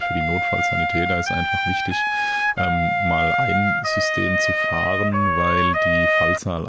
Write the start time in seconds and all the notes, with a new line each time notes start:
0.00 F5
1.26 G5
1.90 G#5
2.56 F5
3.83 D#5
5.12 C#5
5.73 D#5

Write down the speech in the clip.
für die Notfallsanitäter ist einfach wichtig, ähm, mal ein System zu fahren, weil die Fallzahl